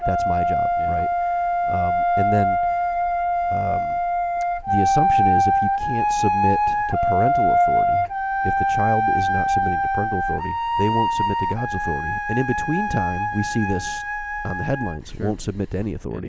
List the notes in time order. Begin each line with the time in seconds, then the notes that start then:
0.00 F5
4.62 G5
5.77 G#5
6.92 F5
8.08 G5
10.38 A#5
11.55 G#5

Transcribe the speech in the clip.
That's my job, Yeah. right? Um, and then, um, the assumption is if you can't submit to parental authority, if the child is not submitting to parental authority, they won't submit to God's authority. And in between time, we see this on the headlines: Sure. won't submit to any authority.